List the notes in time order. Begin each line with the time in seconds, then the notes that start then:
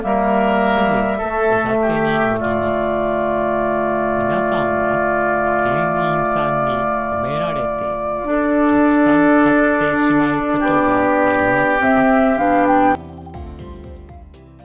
0.00 G3 A#3 A#4 E5
1.18 A3 A4
1.24 A3
1.81 G4
2.37 D3 F4 D5
8.24 D4 A4
10.59 B3 G4
11.79 C4 E5
12.37 B3 D4 F5
12.67 G5